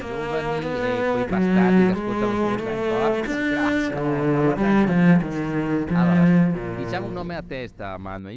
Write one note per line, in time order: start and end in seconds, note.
0.00 0.62 A#3
0.62 1.27 B3
1.30 1.93 F#3
1.93 2.58 G#3
2.58 3.24 A3
3.26 3.91 D4
3.93 4.56 D3
4.56 4.88 G3
4.88 5.20 F3
5.21 5.86 D#3
5.89 6.54 F3
6.54 7.19 A#2